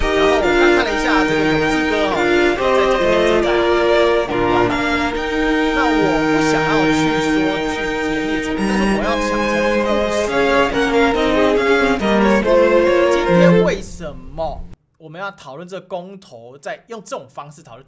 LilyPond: <<
  \new Staff \with { instrumentName = "violin" } { \time 4/4 \tempo 4 = 140 dis''4 f''4 g''2~ | g''4 f''4 dis''2 | d''2 ais'4 f''4 | g''1~ |
g''1 | ais''4 gis''2 dis''4 | f''4 fis''8 f''8 dis''4 f''4 | dis''8 cis''8 c''4 cis''4 c''4 | }
  \new Staff \with { instrumentName = "violin" } { \time 4/4 ais'1~ | ais'2 c''2 | ais'2 f'4 ais'4~ | ais'1~ |
ais'1~ | ais'4 c''2. | cis''4 ais'4. gis'4. | ais'4 c''4. ais'4 a'8 | }
  \new Staff \with { instrumentName = "viola" } { \time 4/4 g'4 f'4 dis'2~ | dis'4 f'4 g'4 f'4~ | f'2 d'2 | dis'1~ |
dis'1~ | dis'2. gis'4~ | gis'4 cis'4 dis'4 cis'8 c'8 | ais4 f'2. | }
  \new Staff \with { instrumentName = "cello" } { \time 4/4 dis'4 d'4 dis'4 dis4 | dis'4 d'4 c'4 a4 | ais2 ais,4 ais4 | dis'2 dis2~ |
dis2 dis'2 | g4 gis2. | cis'4 ais4 c'4 cis'4 | g4 a4 ais4 f4 | }
>>